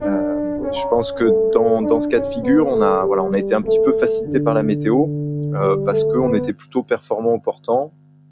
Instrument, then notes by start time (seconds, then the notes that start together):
tuba
0.00 D4
0.62 C#4
1.21 A3
1.82 D4
2.15 C#4
2.42 B3
2.71 A3
3.01 G3
3.65 A3
4.24 D3
5.62 G3
5.90 A3
6.21 B3